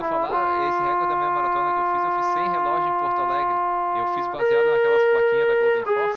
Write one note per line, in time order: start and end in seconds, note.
0.00 0.29 E4
0.32 4.38 F4
4.38 5.84 A#4
5.85 6.14 G#4